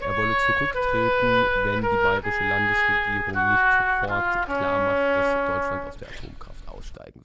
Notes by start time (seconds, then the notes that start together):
0.00 C#5
0.74 B4
1.82 A#4
2.23 G#4
3.33 F#4
4.08 F4
4.47 C#4